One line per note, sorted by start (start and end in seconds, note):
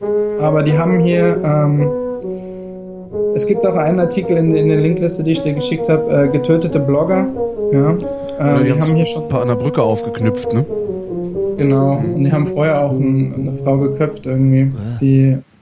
0.01 0.43 G#3
0.43 0.65 C#4
0.69 0.88 B3
0.88 1.10 A#3
1.11 1.33 G#3
1.33 1.77 F#3
1.77 2.21 B3
2.21 3.10 F#3
3.12 3.54 G#3
3.54 3.98 A#3
4.00 4.22 B3
4.22 4.44 A#3
4.46 4.87 G#3
4.87 5.32 F#3
5.33 5.55 C#4
5.55 5.77 B3
5.77 6.21 A#3
6.23 6.67 B3
6.70 7.10 C#4
7.10 7.32 C4
7.35 7.55 A#3
7.55 8.00 G#3
8.01 8.44 C#4
8.44 8.88 B3
8.88 9.33 A#3
9.33 9.77 B3
9.77 10.20 A#3
10.20 10.42 B3
10.43 10.65 A#3
10.68 10.86 G#3
10.86 11.08 F#3
11.10 11.32 F3
11.34 11.56 G3
11.57 11.78 G#3
11.78 12.00 F#3
12.02 12.43 F3
12.43 12.87 F#3
12.89 13.33 C3
13.35 13.77 C#3
13.77 14.21 G#3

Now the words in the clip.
Aber die haben hier, ähm, es gibt auch einen Artikel in, in der Linkliste, die ich dir geschickt habe, äh, getötete Blogger. Ja, äh, Ja, die, die haben hier ein schon, paar an der Brücke aufgeknüpft, ne? genau, Mhm. und die haben vorher auch ein, eine Frau geköpft irgendwie, die